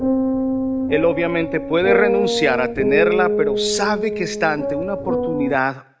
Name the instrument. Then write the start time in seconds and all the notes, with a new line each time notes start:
tuba
0.00 C4
0.89 C#4
1.83 A#3
2.78 G#3
4.58 C#4
5.07 B3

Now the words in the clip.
Él obviamente puede renunciar a tenerla, pero sabe que está ante una oportunidad